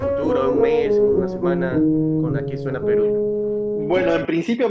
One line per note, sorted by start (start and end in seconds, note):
0.00 0.27 C#4
0.27 0.55 B3
0.57 0.83 A#3
0.83 1.12 G#3
1.15 1.41 F#3
1.41 1.70 F3
1.71 2.25 D#3
2.25 2.80 C#3
2.80 3.94 G#3
3.95 4.23 C#4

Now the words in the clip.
futuro, un mes, una semana, con Aquí suena Perú? Bueno, en principio